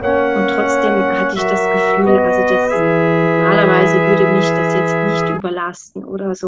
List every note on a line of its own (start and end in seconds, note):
0.00 1.35 A#3
0.00 1.36 C#4
0.00 1.35 C#5
0.00 1.35 F#5
1.35 2.03 F#3
1.35 2.70 F#4
1.35 2.03 A#4
1.35 2.03 E5
2.03 2.74 B3
2.03 5.40 B4
2.03 2.68 D#5
2.68 5.40 E3
2.68 5.40 G#4
2.68 5.38 E5